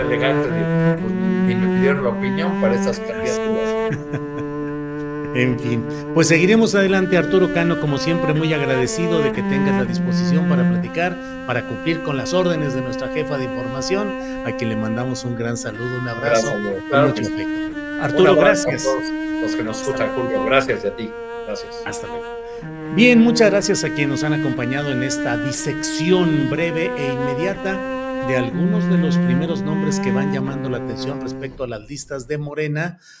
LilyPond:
\new Staff \with { instrumentName = "cello" } { \time 4/4 \tempo 4 = 61 d8 e8 fis4 g4 a4 | d2. d'4 | c'8 ais8 a8 g8 f4 c'4~ | c'1 |
f'4 dis'4 d'4 dis'4 | c'4 ais2 dis4 | dis'4 d'4 dis'4 b4 | c'4 f4 g4 c4 | }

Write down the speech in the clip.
elegante de, pues ni, me pidieron la opinión para estas candidaturas. En fin, pues seguiremos adelante, Arturo Cano, como siempre, muy agradecido de que tengas la disposición para platicar, para cumplir con las órdenes de nuestra jefa de información, a quien le mandamos un gran saludo, un abrazo, con mucho afecto. Arturo, gracias. los que nos escuchan, Julio. Gracias a ti. Gracias. Hasta luego. Bien, muchas gracias a quienes nos han acompañado en esta disección breve e inmediata de algunos de los primeros nombres que van llamando la atención respecto a las listas de Morena